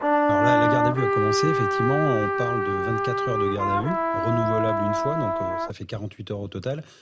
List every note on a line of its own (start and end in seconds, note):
0.01 0.95 D4
0.95 3.57 G4
3.58 3.82 F4
3.83 5.71 E4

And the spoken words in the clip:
Alors là, la garde à vue a commencé, effectivement, on parle de 24 heures de garde à vue, renouvelable une fois, donc euh, ça fait 48 heures au total.